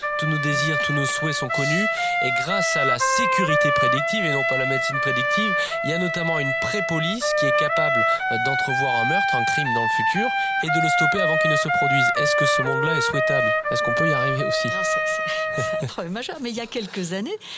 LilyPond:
\new Staff \with { instrumentName = "trumpet" } { \time 4/4 \tempo 4 = 121 d''2. e''4 | f''4 e''4 c''4 d''4 | e''2 d''4. e''8~ | e''2~ e''8 d''4 e''8~ |
e''8 fis''4 g''2 a''8~ | a''8 g''4 f''4 dis''4 f''8~ | f''8 d''4 ais'4 dis''4 d''8~ | d''4 dis''2. | }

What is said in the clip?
tous nos désirs, tous nos souhaits sont connus. Et grâce à la sécurité prédictive et non pas la médecine prédictive, il y a notamment une pré-police qui est capable euh, d'entrevoir un meurtre, un crime dans le futur et de le stopper avant qu'il ne se produise. Est-ce que ce monde-là est souhaitable? Est-ce qu'on peut y arriver aussi? C'est un problème majeur. Mais il y a quelques années,